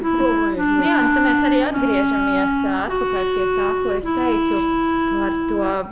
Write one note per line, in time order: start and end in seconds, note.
0.00 0.56 E4
0.56 1.69 D4
1.69 2.84 C#4
2.87 4.01 F#4
4.02 5.74 E4